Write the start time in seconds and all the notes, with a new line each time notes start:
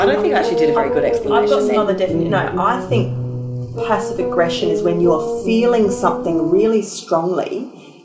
0.00 G#3
0.42 A#3
0.85 B3
1.07 A#3
1.23 G#3
1.85 F#3
2.09 E3
2.29 C#3
2.52 F#3
2.89 B2
3.76 A#3
4.18 B3
4.59 G#3
5.03 A#3
5.42 F#3
5.84 B3
6.24 E4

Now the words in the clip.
I don't think I actually did a very good explanation. I've got some then. other definition. No, I think passive aggression is when you are feeling something really strongly.